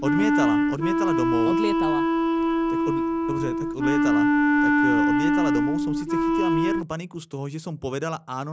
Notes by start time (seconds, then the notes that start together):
0.00 D4
0.78 E4
3.77 D4
6.06 E4